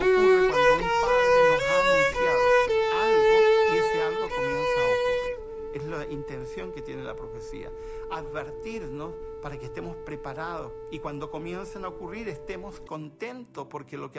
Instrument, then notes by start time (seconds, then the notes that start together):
violin
0.00 F#4
0.52 B4
0.81 A#4
1.06 B4
1.59 C#5
2.14 B4
2.67 A4
4.29 B4
5.35 A4